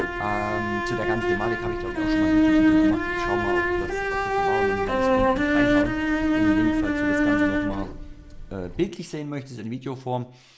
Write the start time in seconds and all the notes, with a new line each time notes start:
0.00 F4
1.95 D#4
2.93 F4
3.89 G4
4.87 C4
5.37 D4
5.85 D#4
6.84 D4